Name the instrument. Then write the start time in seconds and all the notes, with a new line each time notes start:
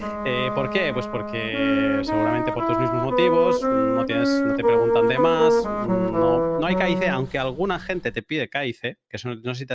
bassoon
0.00 G#3
1.51 C#4
2.07 D#4
2.57 E4
3.08 B3
3.60 C4
4.07 C#4
4.62 A#3
5.14 B3
5.37 A#3
5.63 G#3
5.87 F#3
6.11 E3
6.67 F#3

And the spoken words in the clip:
Eh, ¿Por qué? Pues porque seguramente por tus mismos motivos, no, tienes, no te preguntan de más, no, no hay KIC, aunque alguna gente te pide KIC, que eso no, sé si te